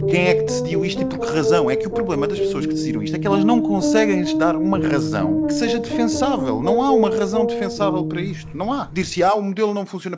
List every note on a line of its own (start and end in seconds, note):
0.00 0.24 G3
0.24 0.47 A3
0.47 0.70 B3
0.70 0.94 G3
0.95 1.18 C4
1.18 1.42 A#3
1.42 1.89 A3
1.92 2.10 A#3
2.10 2.34 G#3
2.36 2.57 G3
2.57 3.28 D#3
3.28 3.75 D#4
3.80 4.23 D4
4.23 4.71 D#4
4.73 5.18 D#3
5.18 5.42 D#4
5.42 5.64 D4
5.64 5.88 A#3
5.89 6.13 D#4
6.13 6.36 D4
6.36 6.59 C4
6.64 6.87 A#3
6.87 7.32 A3
7.32 7.77 A#3
7.77 8.24 D#3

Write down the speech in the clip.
Quem é que decidiu isto e por que razão? É que o problema das pessoas que decidiram isto é que elas não conseguem dar uma razão que seja defensável. Não há uma razão defensável para isto. Não há. Dir-se, ah, o modelo não funciona.